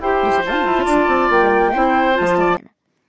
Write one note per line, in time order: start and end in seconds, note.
0.00 0.43 E4
0.00 0.44 G4
0.00 0.85 C5
0.00 0.43 G5
0.45 0.65 F4
0.45 1.73 F4
0.45 1.31 A5
0.65 0.86 E4
0.85 1.07 D4
0.85 1.70 D5
1.07 1.28 C4
1.29 1.72 A#3
1.29 2.16 G5
1.73 2.19 C4
1.73 2.13 E4
1.73 2.37 C5
2.13 2.56 F4
2.13 2.57 A5
2.19 2.57 F3
2.39 2.57 D5